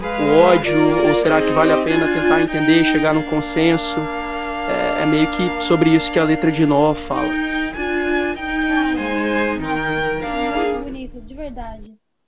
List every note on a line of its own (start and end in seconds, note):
0.00 0.63 G#3
0.00 0.62 G#4
0.00 0.63 B4
0.00 0.64 F5
0.62 1.25 A#3
0.62 1.24 F4
0.62 1.26 A#4
0.62 1.24 D5
1.24 1.87 C4
1.24 1.85 D#4
1.24 1.56 G#4
1.24 1.86 D#5
1.56 1.87 G4
1.86 2.47 D4
1.86 2.48 F4
1.86 2.47 F4
1.86 2.47 G#5
2.47 3.09 D#4
2.47 3.10 D#4
2.47 8.95 A#4
2.47 3.09 G5
3.10 7.11 A#3
3.10 7.10 D4
3.10 7.15 F5
7.10 7.72 D#4
7.10 7.73 D#4
7.10 7.73 G5
7.73 8.35 D4
7.73 8.36 F4
7.73 8.35 G#5
8.35 8.97 D#4
8.35 10.21 D#4
8.35 8.97 G5
8.95 9.58 G#3
8.95 9.57 C5
8.95 9.59 G#5
9.58 10.20 D#3
9.58 10.53 A#4
9.58 10.21 G5
10.21 10.86 A#3
10.21 10.83 D4
10.21 10.82 F5
10.53 10.84 G#4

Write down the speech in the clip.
o ódio? Ou será que vale a pena tentar entender, chegar num consenso? É, é meio que sobre isso que a letra de Nó fala. Cara, nossa, muito bonito, de verdade.